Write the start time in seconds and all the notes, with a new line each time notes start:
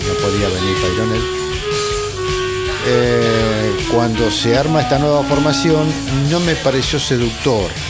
0.00 G#4
0.56 F#4
1.59 G#4
2.12 F#4
2.78 G#4
2.90 A4
3.06 G#4
3.56 F#4
3.81 E4
4.10 D#4
4.37 C#4
4.62 B3
5.11 C#4